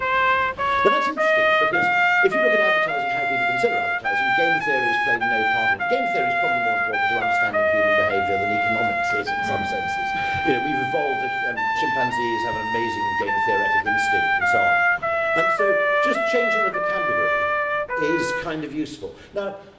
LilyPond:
\new Staff \with { instrumentName = "trumpet" } { \time 4/4 \tempo 4 = 104 c''4 cis''4 dis''4 f''4 | dis''4 f''2 g''4 | gis''4 g''4 f''2 | g''8 f''8 dis''4 f''2 |
g''1 | a''4 ais''2 a''4 | g''4 f''4 e''4 d''4 | e''4 d''2 b'4 | }